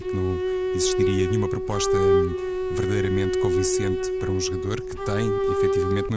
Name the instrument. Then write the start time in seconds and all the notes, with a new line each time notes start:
viola
0.01 F#4
1.71 G4
2.27 F#4
4.96 G4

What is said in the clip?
que não existiria nenhuma proposta hum, verdadeiramente convincente para um jogador que tem, efetivamente, uma